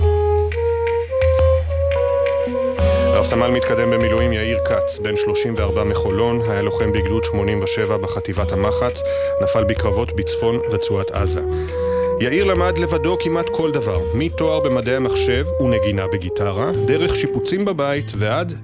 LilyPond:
\new Staff \with { instrumentName = "horn" } { \time 4/4 \tempo 4 = 109 gis'4 ais'4 c''4 cis''4~ | cis''8 c''8 cis''4 c''2 | cis''4 gis'4 ais'2~ | ais'2.~ ais'16 b'8.~ |
b'16 cis''4. b'8 ais'4.~ ais'16~ | ais'16 fis'4 b'4 ais'4.~ ais'16~ | ais'2 c''4 g'4 | c''4 ais'8 gis'8 g'2 | }